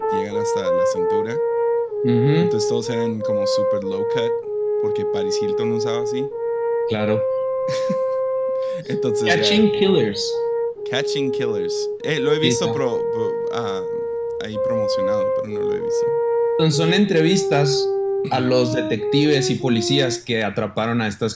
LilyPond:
\new Staff \with { instrumentName = "horn" } { \time 4/4 \tempo 4 = 95 a'8 ais'8 c''8 a'8 ais'4 gis'4~ | gis'8 ais'8 c''4 ais'4 gis'4~ | gis'2 ais'4 c''4~ | c''2 gis'2 |
ais'4 gis'2 ais'4~ | ais'2. c''4~ | c''8 gis'8 ais'4. gis'8 g'4~ | g'4 dis'4 gis'8 fis'8 f'4 | }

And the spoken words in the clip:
llegan hasta la cintura. Entonces todos eran como súper low cut, porque Paris Hilton usaba así. Claro. Entonces, Catching Killers. Catching Killers. Eh, lo he visto ah, ahí promocionado, pero no lo he visto. son entrevistas a los detectives y policías que atraparon a estas